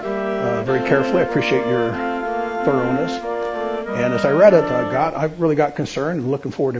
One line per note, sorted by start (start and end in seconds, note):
0.00 0.66 G3
0.00 0.65 A#3
0.00 0.66 G4
0.00 0.64 E5
0.64 1.26 A3
0.64 1.27 C4
0.64 3.85 F4
0.64 1.28 C5
1.26 1.90 A#3
1.26 1.93 D5
1.91 3.19 A3
1.91 2.24 C4
1.91 3.21 F5
2.25 2.57 A#3
2.59 3.20 C4
3.20 4.45 A#3
3.20 3.52 A#3
3.20 3.85 D5
3.52 3.84 A3
3.85 4.49 G3
3.85 4.48 A#4
3.85 4.48 D#5
4.45 5.15 F3
4.45 5.09 D4
4.45 5.13 A4
4.45 5.11 D5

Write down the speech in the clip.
uh, very carefully. I appreciate your thoroughness. And as I read it, uh, God, I really got concerned and looking forward to